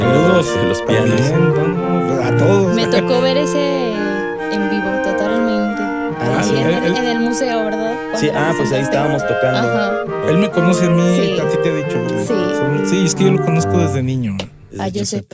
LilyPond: <<
  \new Staff \with { instrumentName = "clarinet" } { \time 4/4 \tempo 4 = 137 f''4 d''4 c''4 ais'8 g'8 | a'4 ais'4 c''2~ | c''4 gis''4 g''2 | f''2 g''2~ |
g''2~ g''8 gis''8 ais''4 | gis''8 g''8 f''2 dis''4 | f''8 dis''8 d''4 c''2 | d''4 ais'4 a'8 g'4. | }
  \new Staff \with { instrumentName = "horn" } { \time 4/4 c''4 ais'4. a'8 ais'4 | f'4. g'8 a'2~ | a'4 ais'2 c''4~ | c''4 ais'2.~ |
ais'1 | dis''2 d''4 ais'4 | c''4. ais'4. a'8 g'8 | a'4. g'8 fis'4 d'4 | }
  \new Staff \with { instrumentName = "clarinet" } { \time 4/4 f'2 g'8 f'16 dis'16 f'8 dis'16 d'16 | c'4 d'4 f'2~ | f'2 dis'2~ | dis'4 d'4 dis'2~ |
dis'2. f'4 | dis'4 c''4 ais'8 gis'8 g'4 | f'4. g'16 gis'16 g'4 f'8 dis'8 | d'2 c'8 ais4. | }
  \new Staff \with { instrumentName = "double bass" } { \time 4/4 a4 ais4 dis8 c8 d8 dis8 | f4 ais,4 f2~ | f4 d'4 dis'8 d'8 c'8 ais8 | gis4 ais4 dis2~ |
dis2 dis'4 d'4 | c'8 ais8 gis4 ais4 dis4 | a4 ais4 dis4 f4 | fis4 g4 d4 g,4 | }
>>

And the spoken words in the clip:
el grabó Saludos. los- los pianos. También, no, no, a todos. Me tocó ver ese en vivo totalmente. Ah, en, el, él- en el museo, ¿verdad? Cuando Sí, ah, pues ahí estábamos tocando. Ajá. Él me conoce a mí, Sí. a ti te ha dicho, ¿verdad? Sí. Sí, es que yo lo conozco desde niño. man. Desde A Josep.